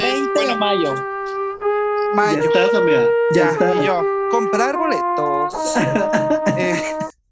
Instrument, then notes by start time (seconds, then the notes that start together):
trombone
0.00 G4
1.61 G#4
2.39 A#4
3.56 G#4
3.97 G4
4.72 F4
5.56 D#4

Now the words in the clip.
20 de mayo. Mayo. Ya estás, amiga. Ya, y yo, comprar boletos. eh,